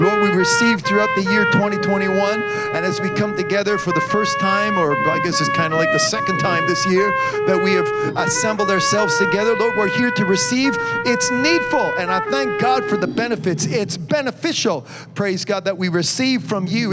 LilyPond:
\new Staff \with { instrumentName = "trumpet" } { \time 4/4 \tempo 4 = 147 gis'4 ais'4 c''4 ais'4 | gis'1~ | gis'4 cis''8 c''8 cis''2 | c''4 cis''4 dis''4 cis''4~ |
cis''4 c''4 gis'2 | ais'8 b'8 cis''4 ais'4 b'4~ | b'2 ais'4 b'4~ | b'4. a'8 gis'2 | }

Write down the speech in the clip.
Lord, we receive throughout the year 2021, and as we come together for the first time, or I guess it's kind of like the second time this year that we have assembled ourselves together, Lord, we're here to receive. It's needful, and I thank God for the benefits. It's beneficial, praise God, that we receive from you.